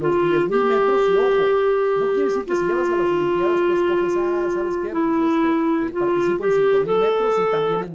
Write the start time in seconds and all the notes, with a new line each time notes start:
0.00 F4
0.49 G4
2.46 F4
4.91 E4
5.92 F4
6.39 G4
6.85 A4